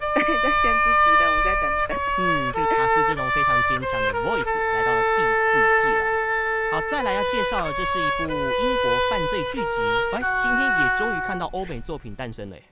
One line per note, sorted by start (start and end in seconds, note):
0.00 1.89 D5
1.89 2.53 C#5
2.54 3.15 A4
3.15 3.79 D5
3.81 4.13 C5
4.13 4.45 A#4
4.45 6.98 A4
6.98 7.62 B4
7.64 8.27 C#5
8.28 9.56 B4
9.56 10.20 A#4
10.20 11.48 F#4